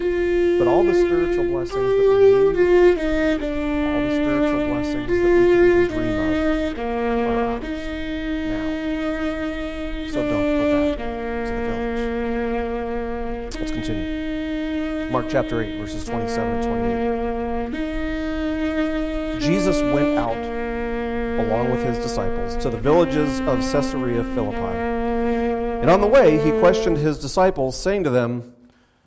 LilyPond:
\new Staff \with { instrumentName = "viola" } { \time 4/4 \tempo 4 = 71 f'2 g'4 f'8 dis'8 | d'2 f'4 dis'4 | ais4 dis'2. | d'4 ais2. |
dis'2. ais4~ | ais4 dis'2 d'4 | ais2. c'4~ | c'4 ais2 a4 | }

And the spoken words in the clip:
But all the spiritual blessings that we need, all the spiritual blessings that we could even dream of, are ours now so don't go back to the village. Let's continue. Mark chapter 8, verses 27 and 28. Jesus went out along with his disciples to the villages of Caesarea Philippi. And on the way, he questioned his disciples, saying to them,